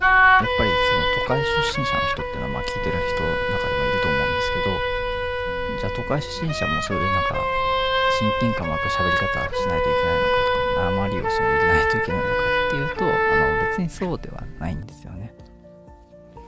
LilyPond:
\new Staff \with { instrumentName = "oboe" } { \time 4/4 \tempo 4 = 139 fis'4 b'2 ais'4 | cis''4 b'2.~ | b'1~ | b'2. dis''4 |
cis''4 c''2. | cis''2 b'2~ | b'2 a'2 | b'2 a'2 | }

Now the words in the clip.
やっぱりその都会出身者の人っていうのはまあ聞いてる人の中でもいると思うんですけど、じゃあ都会出身者もそういうなんか親近感湧く喋り方しないといけないのかとか、鉛をその入れないといけないのかっていうと、あの別にそうではないんですよね。